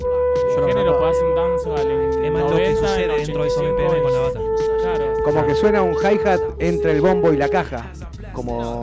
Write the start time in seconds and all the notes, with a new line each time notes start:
0.00 B4
1.64 A4
3.28 B4
4.36 A4
6.57 G#4